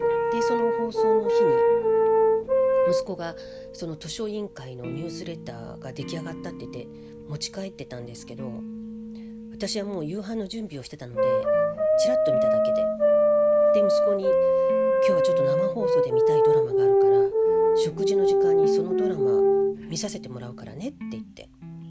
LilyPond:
\new Staff \with { instrumentName = "horn" } { \time 4/4 \tempo 4 = 97 ais'4. a'8 ais'4 a'4 | c''4 ais'2.~ | ais'1~ | ais'1~ |
ais'2 c''8 d''8 dis''4~ | dis''4 d''2 c''4~ | c''4. b'8 a'4 g'4 | a'4 g'4. fis'8 g'4 | }